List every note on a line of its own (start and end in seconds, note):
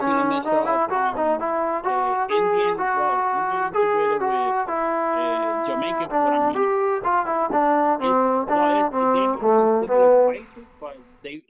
0.00 0.44 C#4
0.44 0.65 D#4
0.65 0.89 E4
0.89 1.13 F#4
1.16 1.39 D#4
1.39 1.84 E4
1.84 2.29 F#4
2.29 2.76 G#4
2.78 3.72 F#4
3.73 4.20 G#4
4.20 4.67 F#4
4.68 6.09 E4
6.09 6.54 D4
6.54 7.01 G4
7.04 7.26 F4
7.26 7.49 E4
7.52 7.99 D4
7.99 8.46 C4
8.48 8.91 D4
8.91 9.38 C4
9.41 9.87 A3
9.87 10.34 B3